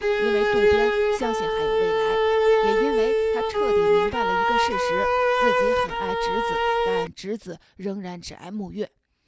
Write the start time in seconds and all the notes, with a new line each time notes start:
0.01 G#4
1.20 A4
3.52 G#4
4.12 A#4
4.71 B4
5.88 A#4